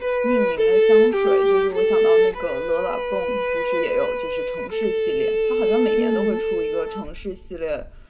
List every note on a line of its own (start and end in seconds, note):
0.00 0.57 B4
0.57 1.12 A4
1.12 1.71 G4
1.74 2.33 A4
2.34 4.69 B4
4.69 7.04 A4